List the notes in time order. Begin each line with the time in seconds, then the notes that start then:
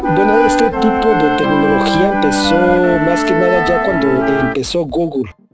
0.00 B3 D4 B4 G5
0.70 A3 C4 C5 F#5
1.07 D4
1.40 G3 E4 G5
2.10 D4 B4
2.43 F5
2.81 A3 A4 E5
3.50 B3
3.85 A2 C#4
4.20 G4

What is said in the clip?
bueno, este tipo de tecnología empezó más que nada ya cuando empezó Google.